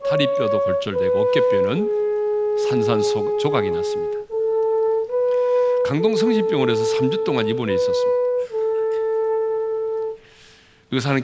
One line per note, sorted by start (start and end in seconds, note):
0.00 0.85 C#5
0.92 1.73 B4
1.73 4.27 G#4
4.29 5.09 A4
5.09 5.93 B4
5.96 7.65 A4
7.66 8.50 B4
8.50 10.19 A4